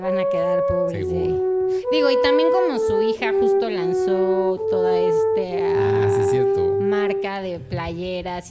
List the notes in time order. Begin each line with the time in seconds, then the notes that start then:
0.00 C#5
0.94 F#4
1.83 B4
2.72 A4
3.20 G4
3.64 F#4
4.56 A4
5.50 G4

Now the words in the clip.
van a quedar pobres. Seguro. Digo, y también como su hija justo lanzó toda esta Ah, sí, es cierto. marca de playeras